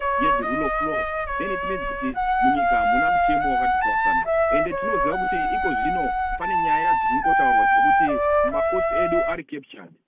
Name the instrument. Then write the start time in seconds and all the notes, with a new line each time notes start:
flute
0.00 C#5
0.41 D#5
1.26 C#5
2.14 F#5
2.56 F5
3.39 F#5
3.81 A5
4.25 E5
4.70 C#5
5.11 F#5
6.40 A5
7.23 G5
8.07 D5
8.50 E5